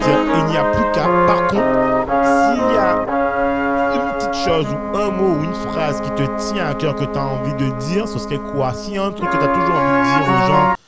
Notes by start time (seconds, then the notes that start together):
0.00 G#3 C4 D#4 G#4
0.25 C#4 A#4
0.49 D#4 G#4 C5
1.02 F3 F4 C#5
1.52 C3 D#4 D#5
2.06 C#3 C#4 F5
2.55 G#2 C4 D#5
3.05 C#3 C#4 F5
4.61 G#3 C4 D#5
9.20 C#3 F4 C#5
9.73 C#4 C#5 G#5
10.24 F#3 F#4 A#5
10.51 F4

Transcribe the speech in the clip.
dire, il n'y a plus qu'à. Par contre, s'il y a une petite chose ou un mot ou une phrase qui te tient à cœur que tu as envie de dire, ce serait quoi? S'il y a un truc que tu as toujours envie de dire aux gens,